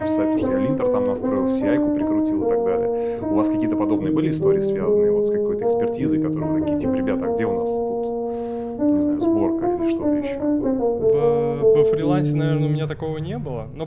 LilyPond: \new Staff \with { instrumentName = "tuba" } { \time 4/4 \tempo 4 = 150 dis'4 c'4 b4 c'4 | d'4 dis'4 ais2 | dis'2 dis4 g4 | gis2 ais4 dis4 |
dis'8 d'8 c'4 ais2~ | ais2 d'4 e'4 | f'8 e'8 d'8 cis'8 d'8 c'8 ais8 a8 | ais4 a4 d2 | }